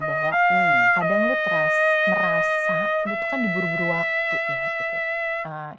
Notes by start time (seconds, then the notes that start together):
0.00 D#5
0.31 F5
1.01 D#5
3.06 E5